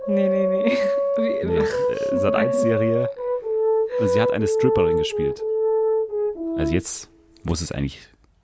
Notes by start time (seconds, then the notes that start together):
0.00 C#5
1.46 A4
1.70 B4
1.92 C#5
3.16 B4
3.42 A4
3.89 B4
4.37 A4
5.10 G#4
5.37 A4
6.09 G#4
6.35 E4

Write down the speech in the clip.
Nee, nee, nee. Wie, Nee, äh, Sat 1 Serie. Und sie hat eine Stripperin gespielt. Also jetzt muss es eigentlich,